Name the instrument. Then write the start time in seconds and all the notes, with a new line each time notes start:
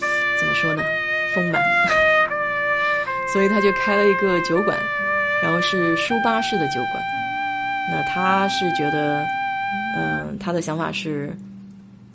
trumpet
0.01 D5
0.76 D#5
1.53 F5
1.88 D#5
2.29 D5
3.06 C5
4.54 D5
6.09 G5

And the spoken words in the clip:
怎么说呢丰满，所以他就开了一个酒馆，然后是书吧式的酒馆，那他是觉得。嗯，他的想法是